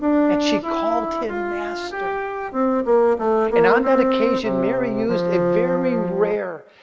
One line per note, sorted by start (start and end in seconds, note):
0.00 0.62 D4
0.62 1.25 E4
1.28 1.91 F4
1.91 2.52 G4
2.52 2.84 C4
2.84 3.16 A#3
3.18 3.50 A3
3.50 3.81 A#3
3.81 4.42 C4
4.42 5.05 C3
5.08 6.34 F3